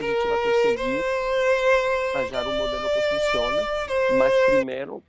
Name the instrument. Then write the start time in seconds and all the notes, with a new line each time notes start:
violin
0.00 A#4
0.76 C5
2.33 D5
3.87 C5